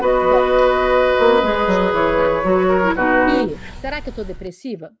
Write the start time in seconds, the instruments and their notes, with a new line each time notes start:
0.00 bassoon B3, clarinet F#4, oboe B4, flute D#5
1.19 bassoon A#3
1.42 bassoon G#3, clarinet G#4
1.67 bassoon F#3
1.92 bassoon E3, flute C#5
2.43 bassoon F#3, clarinet F#4
2.68 oboe A#4
2.83 clarinet E4
2.95 bassoon B2, clarinet D#4, oboe F#4, flute B4